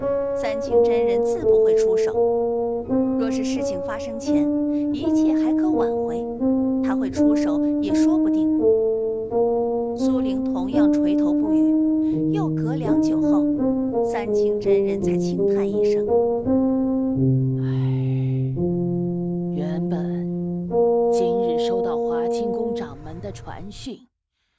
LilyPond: \new Staff \with { instrumentName = "tuba" } { \time 4/4 \tempo 4 = 84 cis'4 ais4 a4 ais4 | c'4 cis'4 d'4 dis'4 | ais4 c'4 d'4 dis'4 | a4 ais4 c'4 d'4 |
dis'4 dis4 dis'8 d'8 c'8 ais8 | gis8 g8 f8 g8 gis8 ais8 c'4 | c2 f2~ | f4 ais2. | }